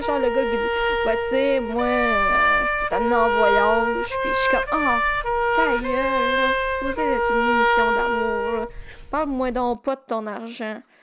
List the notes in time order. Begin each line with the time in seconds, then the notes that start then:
0.00 A#4
1.77 D5
2.91 A#4
4.10 C5
4.66 D5
5.24 A#4
5.83 C5
6.96 A#4